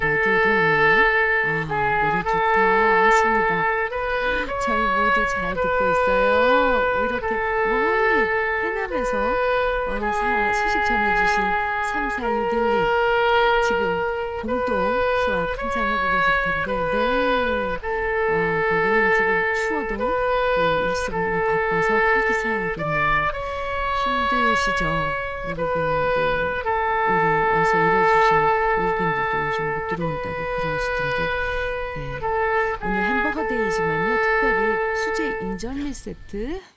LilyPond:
\new Staff \with { instrumentName = "oboe" } { \time 4/4 \tempo 4 = 54 a'4. gis'8 a'4. b'8 | cis''4 b'4. a'4. | b'4 gis'2 ais'4~ | ais'4 b'4 cis''4 b'4 |
a'2 b'4 a'4~ | a'8 d''8 cis''2 b'4 | a'2. b'4~ | b'4 a'8 gis'8 a'2 | }